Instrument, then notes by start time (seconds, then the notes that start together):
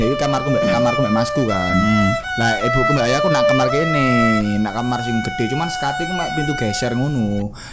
violin
0.00 D5
1.48 E5
2.23 F#5
2.60 E5
2.97 D5
3.69 E5
4.43 F#5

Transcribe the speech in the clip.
Ya itu kamarku mbak kamarku mbak masku kan. Lah ibuku mbak ayahku nak kamar kene, nak kamar sing gede, cuman sekate ku mbak pintu geser ngono,